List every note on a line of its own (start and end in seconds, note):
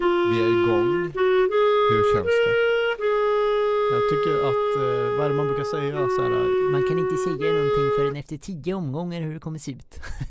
0.00 1.09 F4
1.14 1.48 F#4
1.48 2.22 G#4
2.23 2.97 A#4
2.98 5.93 G#4
5.93 7.38 F#4
7.38 8.12 G#4